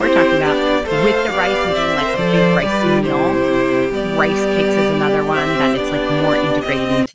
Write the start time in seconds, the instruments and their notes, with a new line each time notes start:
0.00 cello C4, viola E4, violin G4 C5
0.41 cello B3, viola D4, violin D5
0.83 cello A3, viola A4, violin C5
0.90 violin F5
1.30 cello B3, viola G4, violin D5
1.69 cello C4, violin E5
1.96 viola A4, violin C5
2.06 viola A#4
2.15 cello F3, viola A4, violin D5
2.61 cello G3, viola G4, violin B4
2.81 viola F4
3.01 cello C3, viola E4, violin G4 C5
3.90 cello G3, viola B3, violin D5
5.32 viola C4, cello C4, violin E5
5.75 cello B3, viola D4, violin D5
6.61 viola C4, cello C4, violin D#5